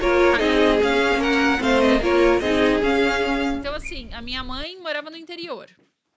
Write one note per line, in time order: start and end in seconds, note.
0.00 0.40 A#3
0.00 0.36 F4
0.00 0.38 A#4
0.00 0.38 C#5
0.36 0.80 C4
0.36 0.76 D#4
0.36 1.19 G#4
0.36 0.78 D#5
0.82 1.57 C#4
0.82 1.17 C#4
0.82 1.22 F5
1.17 1.57 A#3
1.17 1.59 A#4
1.17 1.62 F#5
1.57 2.00 A3
1.57 1.98 C4
1.57 2.01 C5
1.57 1.80 F5
1.80 2.00 D#5
2.00 2.40 A#3
2.00 2.42 F4
2.00 2.40 A#4
2.00 2.40 C#5
2.40 2.81 C4
2.40 2.82 D#4
2.40 3.61 G#4
2.40 2.80 D#5
2.82 3.62 C#4
2.82 3.63 F5